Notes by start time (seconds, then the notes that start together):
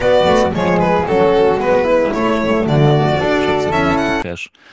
0.00 B3 F#4 D5
0.26 A3
0.52 F3 G#3 G#4 C#5
0.79 B4
1.07 F#3 C#4 F#4 A4
1.57 G#3 B3 B4
1.83 E4
2.12 A3 C#5
2.66 D3 F#4 D5
3.18 D4 F#4 A4
3.70 C#4 E4 E5
3.97 F#5